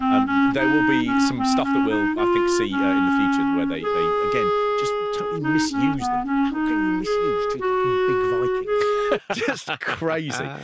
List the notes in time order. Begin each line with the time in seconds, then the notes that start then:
0.00 C4
0.26 C#4
0.56 D#4
1.04 C#4
1.37 C4
1.62 C#4
1.88 D#4
2.15 F4
2.69 C#4
3.81 G#4
5.41 D#4
5.68 C#4
5.97 B3
6.24 C#4
6.50 D#4
7.02 G#4
7.58 F#4
8.63 G#4